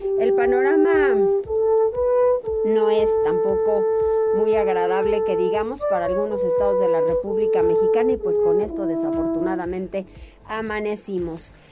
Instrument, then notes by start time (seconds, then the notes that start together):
horn
0.00 G4
1.46 A4
1.93 B4
2.43 A4
5.79 D5
6.02 C#5
6.29 B4
7.26 A4
8.19 G#4
8.69 E4